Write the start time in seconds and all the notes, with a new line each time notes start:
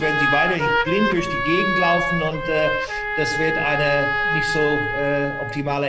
0.00 G#4
0.58 A#4
0.85 C5
1.16 C#5
2.32 C5
2.88 G#4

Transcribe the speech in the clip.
werden sie weiter blind durch die Gegend laufen und äh, das wird eine nicht so äh, optimale